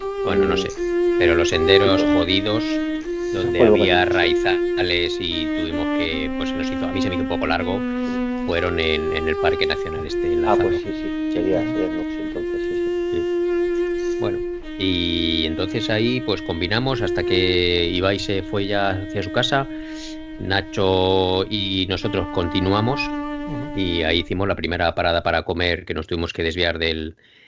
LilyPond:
\new Staff \with { instrumentName = "viola" } { \time 4/4 \tempo 4 = 79 g'4 f'4 g'8 d'8 dis'4 | f'2. dis'8 d'8 | c'2 b4~ b16 g'8.~ | g'4~ g'16 f'4 dis'4.~ dis'16~ |
dis'16 f'2. dis'8.~ | dis'2~ dis'16 f'4 dis'8.~ | dis'1~ | dis'4 d'2. | }